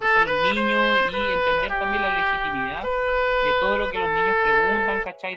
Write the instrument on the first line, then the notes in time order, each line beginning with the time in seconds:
oboe
0.01 A4
0.25 B4
0.55 C5
1.12 B4
1.68 G4
2.83 B4
3.94 A4